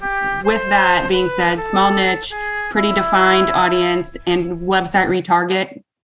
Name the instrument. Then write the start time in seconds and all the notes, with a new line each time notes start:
oboe
0.00 G4
0.44 C5
1.12 B4
1.56 A4
2.30 G#4
2.74 E4